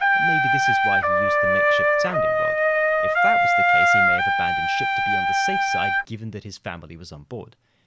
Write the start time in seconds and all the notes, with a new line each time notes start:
0.00 G5
1.02 D5
2.12 D#5
3.14 F5
4.18 G5